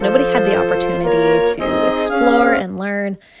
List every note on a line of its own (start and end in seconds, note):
0.00 1.02 F3
0.00 1.55 F4
0.00 1.05 A4
0.00 1.05 C5
1.02 1.55 A#3
1.02 1.58 A#4
1.02 1.57 C#5
1.58 2.10 C4
1.58 2.09 D#4
1.58 2.61 G#4
1.58 2.08 D#5
2.08 2.36 C#4
2.08 2.61 C#4
2.08 2.61 F5
2.37 2.61 C4